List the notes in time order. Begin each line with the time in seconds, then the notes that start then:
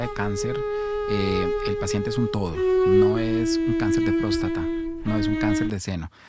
0.01 G#4
2.54 F#4
3.14 E4
5.06 D#4